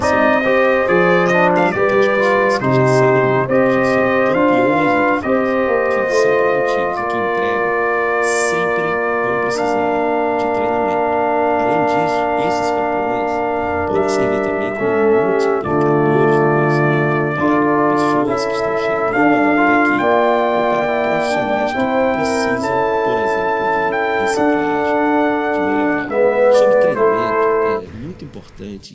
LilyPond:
<<
  \new Staff \with { instrumentName = "trumpet" } { \time 4/4 \tempo 4 = 69 dis''4 d''8 dis''16 f''16 d''4 c''4 | dis''4 f''4 dis''2 | d''2. f''4~ | f''1 |
e''2 d''2~ | d''4 e''4 f''4 g''4~ | g''2 a''4. g''8 | fis''2 e''8 d''8 c''4 | }
  \new Staff \with { instrumentName = "horn" } { \time 4/4 d''8 c''4. b'4 g'4 | c''4. b'8 c''2 | ais'1~ | ais'1~ |
ais'4 a'8 g'8 f'2 | a'2. d''4~ | d''4 c''8 ais'8 a'2~ | a'2 b'4 a'4 | }
  \new Staff \with { instrumentName = "trombone" } { \time 4/4 dis'8 g'8 gis'8 d'8 g'8 f'8 dis'4 | g'4 f'4 g'4 f'4~ | f'2. d'4~ | d'1~ |
d'4 cis'4 a2 | f'4 e'4 d'8 f'4. | e'8 d'8 e'2. | d'2 b4 e'4 | }
  \new Staff \with { instrumentName = "tuba" } { \time 4/4 c'4 f4 g4 c4 | c'4 d'4 c'8 ais8 a4 | ais1~ | ais1 |
g4 a4 d2 | d'4 cis'4 d'4 ais4~ | ais4 c'4 cis'2 | d'2 gis4 a4 | }
>>